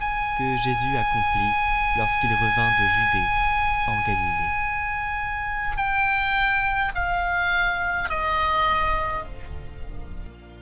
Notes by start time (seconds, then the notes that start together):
0.00 G#5
5.76 G5
6.94 F5
8.09 D#5